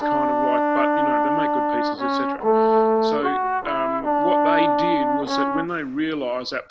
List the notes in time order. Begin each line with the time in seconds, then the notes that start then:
0.00 D4
1.98 C#4
2.43 A3
3.22 F#4
3.64 E4
4.03 D4
5.26 C#4